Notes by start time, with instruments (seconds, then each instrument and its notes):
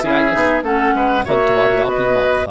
0.00 bassoon C#4, clarinet E4, oboe G#4, flute E5
0.31 bassoon B3, clarinet D#4
0.62 bassoon A3, clarinet C#4, oboe A4, flute F#5
0.94 bassoon G#3, oboe B4
1.24 bassoon A#3, clarinet F#4, oboe C#5, flute E5
1.86 bassoon B3, oboe B4, flute D#5